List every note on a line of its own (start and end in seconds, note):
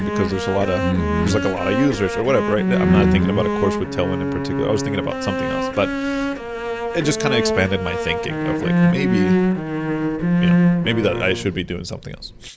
0.00 0.29 G#3
0.29 0.61 A#3
0.64 0.95 C4
0.95 1.27 G#3
1.28 1.57 C#4
1.57 1.89 C4
1.93 2.25 A#3
2.25 2.56 G#3
2.56 3.19 F#3
3.19 3.83 G#3
3.83 5.10 C#3
5.10 5.74 C4
5.74 6.36 C#4
6.36 7.00 A#3
7.02 7.65 A3
7.65 8.28 A#3
8.28 8.60 D#3
8.64 8.95 F3
8.95 9.55 F#3
9.55 10.19 D#3
10.21 10.83 F3
10.83 11.47 A#2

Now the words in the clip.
Because there's a lot of Mm-hmm. there's like a lot of users or whatever right? I'm not thinking about a course with tailwind in particular. I was thinking about something else but it just kind of expanded my thinking of like maybe you know maybe that i should be doing something else.